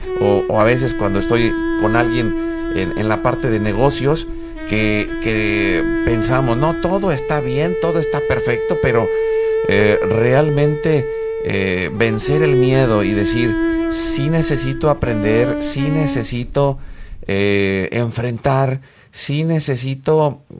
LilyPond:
\new Staff \with { instrumentName = "viola" } { \time 4/4 \tempo 4 = 118 fis'4 e'2.~ | e'1~ | e'4 dis'4 e'2~ | e'2 a'2~ |
a'1~ | a'2.~ a'8 g'8 | fis'4 e'2.~ | e'4. d'4. cis'4 | }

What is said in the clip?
o, o a veces cuando estoy con alguien en, la parte de negocios que, que, pensamos, no, todo está bien, todo está perfecto, pero eh, realmente eh, vencer el miedo y decir, sí necesito aprender, sí necesito eh, enfrentar, si necesito